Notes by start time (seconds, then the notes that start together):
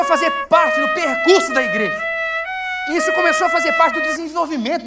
0.00 C#5
0.52 D#5
1.00 E5
1.49 D#5
1.98 E5
2.45 F#5
2.96 D#5
3.44 E5
3.92 D#5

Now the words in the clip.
a fazer parte do percurso da igreja. Isso começou a fazer parte do desenvolvimento